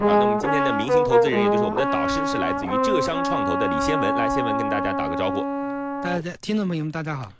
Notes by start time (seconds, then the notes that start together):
0.00 G#3
0.44 C#4
0.87 B3
1.08 A#3
1.31 G#3
1.78 C#4
2.68 C4
3.11 C#4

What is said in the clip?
啊，那我们今天的明星投资人，也就是我们的导师，是来自于浙商创投的李先文。来，先文跟大家打个招呼。大家听众朋友们，大家好。